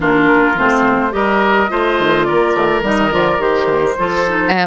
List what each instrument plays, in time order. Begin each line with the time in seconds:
0.00 bassoon A#3, clarinet D4, oboe F4, flute A#4
0.56 bassoon A3, clarinet C4, flute C5
1.10 bassoon G3, clarinet G4, oboe A#4, flute D#5
1.69 bassoon A3, clarinet F4, oboe C5
2.24 oboe A#4, flute D5
2.30 bassoon A#3
2.54 bassoon A3
2.82 bassoon G3, clarinet D#4, flute D#5
3.11 bassoon F3, clarinet F4, flute D5
3.38 bassoon D#3, clarinet G4, flute C5
3.98 bassoon F3, clarinet F4, oboe A4
4.27 clarinet D#4